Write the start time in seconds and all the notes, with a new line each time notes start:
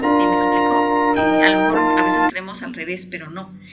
0.00 D4 F4 A#4 A#5
1.15 D#4 G5
1.74 F4 A5